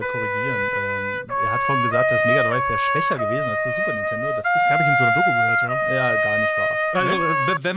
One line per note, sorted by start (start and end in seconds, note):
0.00 1.27 B4
1.29 1.91 C#5
1.91 2.51 D#5
2.51 3.14 C#5
3.18 4.43 D#5
4.43 5.68 F5
5.68 6.94 D#5
6.94 7.57 C#5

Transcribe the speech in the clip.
äh, korrigieren. Ähm, er hat vorhin gesagt, das Mega Drive wäre schwächer gewesen als das Super Nintendo. Das ist Habe ich in so einer Doku gehört, ja. ja gar nicht wahr. Also, äh, wenn